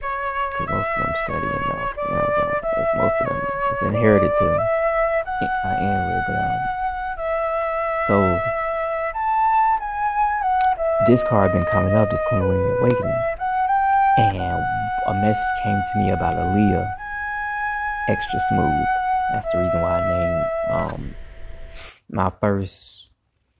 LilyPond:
\new Staff \with { instrumentName = "flute" } { \time 4/4 \tempo 4 = 92 cis''4 e''4 cis''4 d''4 | e''4 cis''4 d''4 e''4 | fis''2. e''4~ | e''2 a''4 gis''4 |
fis''8 e''8 dis''2 b'4 | e''8 fis''8 g''4 fis''2~ | fis''2 gis''2 | fis''4.~ fis''16 e''2~ e''16 | }